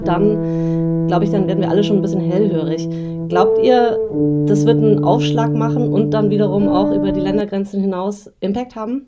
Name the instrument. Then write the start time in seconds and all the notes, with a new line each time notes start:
tuba
0.00 E3
3.29 A3
4.11 D3
6.59 D4